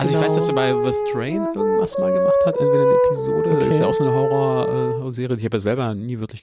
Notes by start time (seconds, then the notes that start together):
0.00 G#4
1.27 E4
1.56 A4
1.91 C#5
2.53 B4
3.15 A4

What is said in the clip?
Also genau. ich weiß, dass er bei The Strain irgendwas mal gemacht hat, entweder eine Episode, okay. das ist ja auch so eine Horror, äh, Horrorserie, die ich aber selber nie wirklich